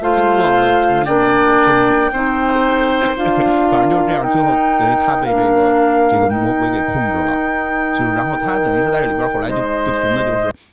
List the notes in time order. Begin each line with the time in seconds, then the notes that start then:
0.00 A3 F4 C5 F5
1.04 A#3 D4 D5 G5
2.11 C4 D#4 C5
3.15 D4 F4 F5
3.68 A#4
4.21 D#4 G5
5.25 A#3 D4 F5
6.29 D#4 G5
8.41 D#3
9.46 G#3 C5 D#5